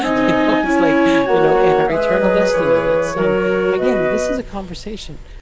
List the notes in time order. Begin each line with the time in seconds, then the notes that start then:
0.00 C4 D#4 D#5 G#5
0.62 C#4 E4 C#5
1.25 A#3 F#4 F#5
1.88 G#3 G#4 B4 E5
2.18 F#3 D#5
2.52 E3 C#5
3.15 F#3 F#4 A#4
3.77 B2 B4 D#5